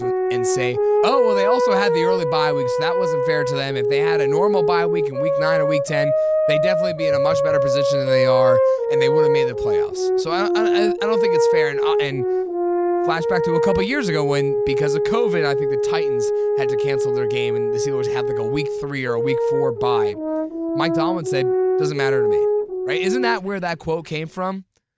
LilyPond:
\new Staff \with { instrumentName = "horn" } { \time 4/4 \tempo 4 = 82 fis'4 gis'8 b'4 ais'8 b'4~ | b'4 gis'2 cis''4 | dis''4. cis''4. c''4 | ais'4 gis'8 fis'8 f'4 ais'4 |
gis'8 fis'8 f'4 ais'4 gis'4~ | gis'1~ | gis'2 ais'4 gis'8 dis'8 | e'4 fis'4 gis'4 fis'4 | }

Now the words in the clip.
and, and say, oh well, they also had the early bye week, so that wasn't fair to them. If they had a normal bye week in week nine or week ten, they'd definitely be in a much better position than they are, and they would have made the playoffs. So I I, I don't think it's fair. And uh, and flashback to a couple years ago when because of COVID, I think the Titans had to cancel their game and the Steelers had like a week three or a week four bye. Mike Tomlin said, "Doesn't matter to me." Right? Isn't that where that quote came from?